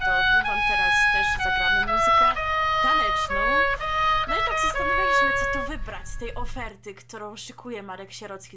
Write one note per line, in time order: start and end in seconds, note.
0.00 0.44 F#5
0.44 1.38 G#5
1.38 1.86 F#5
1.87 2.34 E5
2.35 3.29 D#5
3.29 3.76 C#5
3.79 4.27 D#5
4.27 4.49 E5
4.49 4.73 D#5
4.74 5.69 C#5